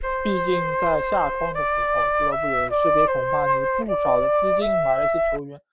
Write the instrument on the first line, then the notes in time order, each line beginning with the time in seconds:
flute
0.02 C5
1.54 D5
2.31 E5
2.70 D5
3.07 C5
3.87 D5
4.60 E5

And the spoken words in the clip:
毕竟在夏窗的时候，俱乐部也是给孔帕尼不少的资金买了一些球员。